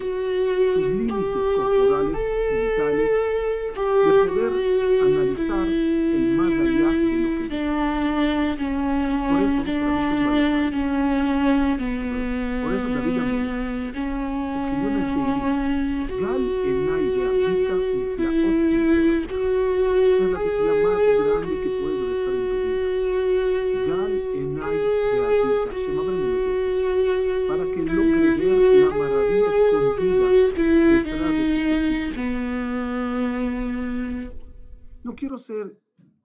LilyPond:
\new Staff \with { instrumentName = "viola" } { \time 4/4 \tempo 4 = 56 fis'4 g'4 a'4. g'8 | fis'4 e'2 d'4 | cis'4 d'4 cis'4 b4~ | b4 cis'2 fis'4~ |
fis'4 e'4 fis'4 gis'4 | fis'2. gis'4 | fis'2 e'8 fis'8 gis'4 | fis'8 e'8 dis'4 b2 | }